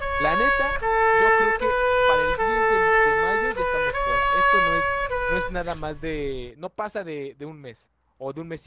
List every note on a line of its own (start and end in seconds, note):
0.00 0.78 C#5
0.81 1.59 A4
1.60 2.38 B4
2.38 3.55 A4
3.56 3.93 B4
3.93 5.10 C#5
5.10 5.49 B4